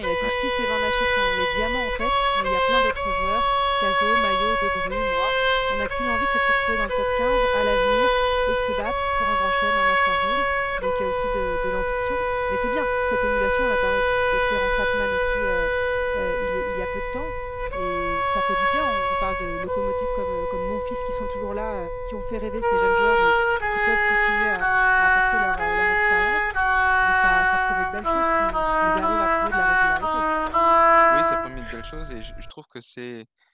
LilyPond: \new Staff \with { instrumentName = "oboe" } { \time 4/4 \tempo 4 = 61 b'2 cis''8 c''8 cis''4~ | cis''4 c''4 cis''4 b'4~ | b'4 cis''2 b'4~ | b'1~ |
b'2 cis''2 | b'2. ais'4 | gis'4 fis'4 gis'4 fis'4~ | fis'8 e'8 dis'8 e'8 fis'8 dis'8 e'4 | }